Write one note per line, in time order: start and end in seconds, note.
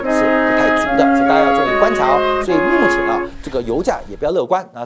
0.00 0.81 C4
0.00 0.84 D#4
0.00 1.24 G#4
0.00 0.86 D#5
0.84 1.66 C#4
0.84 1.25 C#4
0.84 1.65 F5
1.24 1.64 G#4
1.24 2.03 C#5
1.64 2.47 G#3
1.64 2.45 F#4
1.64 2.46 D#5
2.03 2.44 C5
2.47 3.28 C#3
2.47 3.28 F4
2.47 3.28 G#4
2.47 3.30 C#5